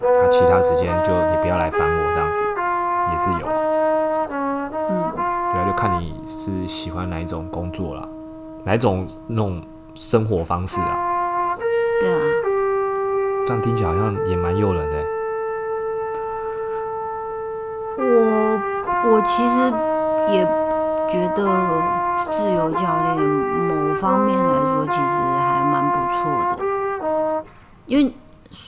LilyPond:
\new Staff \with { instrumentName = "trombone" } { \time 4/4 \tempo 4 = 70 b4 dis'4 gis'4 f'4 | dis'4 cis'8 dis'8 f'4 dis'4~ | dis'1~ | dis'8 f'4 ais'4 g'4.~ |
g'8 a'2.~ a'8~ | a'4 g'4 f'4 dis'4~ | dis'4 f'4 dis'8 f'8 g'4 | c'4 f'2 g'8 dis'8 | }